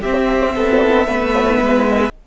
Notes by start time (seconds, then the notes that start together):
0.00 C4 G4 E5
0.55 B3 A4
1.07 A3 B3 B4
1.61 G#3